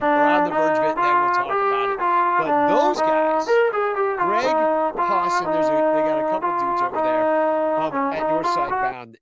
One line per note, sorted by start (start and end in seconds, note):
0.00 0.50 D4
0.50 0.96 D#4
0.96 1.45 F4
1.49 1.98 G4
1.99 2.45 F4
2.45 2.95 D4
2.97 3.46 D#4
3.46 3.71 A#4
3.72 3.95 G#4
3.95 4.18 G4
4.18 4.43 F4
4.44 4.93 D#4
4.97 5.44 F4
5.44 6.41 D#4
6.41 6.91 F4
6.94 7.90 D#4
7.90 8.15 C#4
8.19 8.43 D#4
8.43 8.68 F4
8.69 8.92 F#4